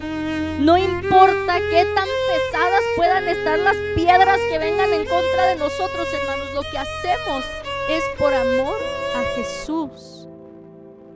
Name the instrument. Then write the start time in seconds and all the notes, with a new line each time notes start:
violin
0.00 D#4
0.78 F4
1.02 G4
1.51 G#4
2.04 C5
2.51 A#4
3.03 G#4
4.06 A#4
4.60 G#4
5.05 C5
5.57 C#5
6.61 D#5
7.63 C#5
8.17 C5
8.64 C#5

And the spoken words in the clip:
No importa qué tan pesadas puedan estar las piedras que vengan en contra de nosotros, hermanos. Lo que hacemos es por amor a Jesús